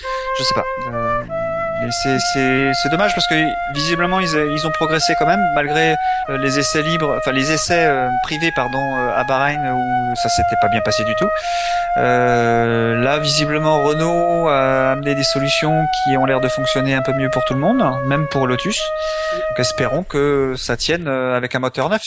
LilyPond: \new Staff \with { instrumentName = "flute" } { \time 4/4 \tempo 4 = 96 c''4. d''8 e''4 f''4~ | f''2 cis''4 dis''4 | f''4 fis''4 dis''2~ | dis''16 f''8 fis''8 gis''2 fis''8.~ |
fis''16 f''4 dis''4 f''4.~ f''16~ | f''16 dis''2.~ dis''8. | e''4 fis''4 dis''4 e''8 dis''8 | cis''2 dis''2 | }